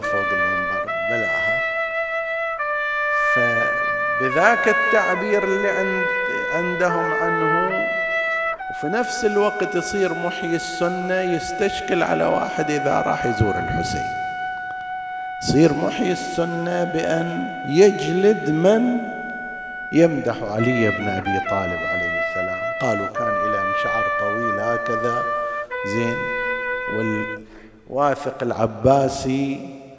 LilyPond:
\new Staff \with { instrumentName = "trumpet" } { \time 4/4 \tempo 4 = 70 d''4 e''2 d''4~ | d''4 cis''4 b'2 | a'4 e''4 fis''2~ | fis''1~ |
fis''1~ | fis''1 | e''8 fis''16 g''16 e''2 d''4~ | d''2 b'2 | }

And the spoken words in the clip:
فوق المنبر بلاها. فبذاك التعبير اللي عند عندهم عنه وفي نفس الوقت يصير محيي السنة يستشكل على واحد إذا راح يزور الحسين. يصير محيي السنة بأن يجلد من يمدح علي بن أبي طالب عليه السلام. قالوا كان إلى شعر طويل هكذا زين والواثق العباسي